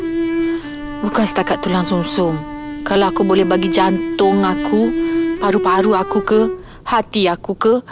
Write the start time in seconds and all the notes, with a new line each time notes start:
0.00 E4
0.62 D4
2.99 E4
4.21 D4
4.81 E4
5.37 F#4
5.96 G4
6.29 F#4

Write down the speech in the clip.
Bukan setakat tulang sumsum. Kalau aku boleh bagi jantung aku, paru-paru aku ke, hati aku ke,